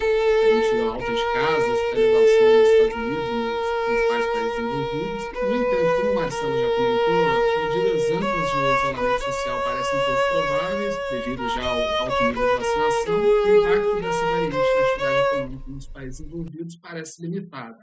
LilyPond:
\new Staff \with { instrumentName = "violin" } { \time 4/4 \tempo 4 = 124 a'2 ais'2 | a'2 ais'2~ | ais'2. b'4~ | b'4 ais'2.~ |
ais'4 cis''4. b'8 cis''4~ | cis''2.~ cis''8 ais'8 | dis''4 cis''8 b'8 ais'4 gis'4~ | gis'4 ais'4 c''4 cis''4 | }